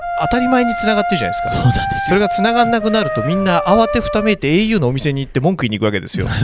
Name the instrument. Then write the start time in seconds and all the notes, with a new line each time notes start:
flute
0.00 F5
1.63 G5
2.20 F5
2.77 D#5
3.29 D5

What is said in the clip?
当たり前につながってるじゃないですか。そうなんですよ。それがつながんなくなるとみんな慌てふためいて au のお店に行って文句言いに行くわけですよ。